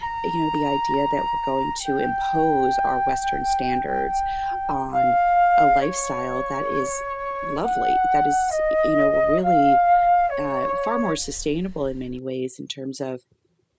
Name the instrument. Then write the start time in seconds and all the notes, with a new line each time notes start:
flute
0.00 A#5
1.78 G5
4.92 F5
5.80 C#5
7.62 F#5
8.51 D#5
9.42 F5
10.29 C#5